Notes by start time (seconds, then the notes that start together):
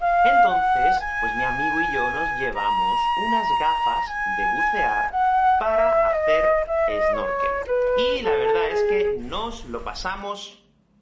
0.00 F5
0.48 F#5
0.99 G#5
2.54 A#5
4.06 G#5
5.10 F#5
5.62 E5
6.12 D#5
6.67 E5
6.89 D#5
7.13 C#5
7.66 B4
8.22 A4
8.69 G#4